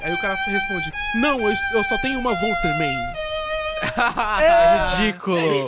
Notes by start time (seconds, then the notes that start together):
0.00 G5
0.92 G#5
1.38 G5
2.27 F5
3.14 D#5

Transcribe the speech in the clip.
Aí o cara responde: Não, eu, eu só tenho uma Volterman. É ridículo.